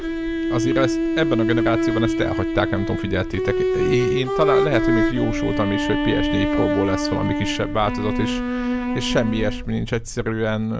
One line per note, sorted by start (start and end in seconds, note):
0.00 3.33 E4
3.33 4.23 F#4
4.25 4.70 G4
4.70 5.14 E4
5.14 7.82 D4
7.84 9.64 B3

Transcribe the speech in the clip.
Azért ezt, ebben a generációban ezt elhagyták, nem tudom, figyeltétek. Én, én talán lehet, hogy még jósoltam is, hogy PS4 Pro-ból lesz valami kisebb változat, és, és semmi ilyesmi nincs, egyszerűen